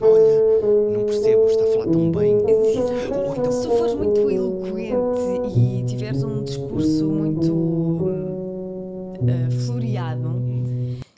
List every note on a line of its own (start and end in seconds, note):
0.01 0.61 A3
0.61 1.22 G#3
1.22 1.83 A3
1.86 2.14 E3
2.14 2.44 G#3
2.44 2.74 A3
2.75 3.06 B3
3.08 3.35 C#4
3.35 3.66 B3
3.67 3.98 A#3
4.00 4.28 G#3
4.28 4.89 F#3
4.90 5.51 B3
5.54 6.10 B2
6.10 6.72 C#3
6.74 7.35 D#3
7.36 7.97 E3
7.98 9.20 F#3
9.20 11.02 B2